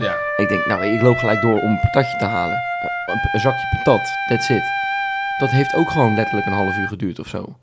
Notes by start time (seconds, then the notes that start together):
0.00 D5
0.77 E5
1.55 F5
3.07 G5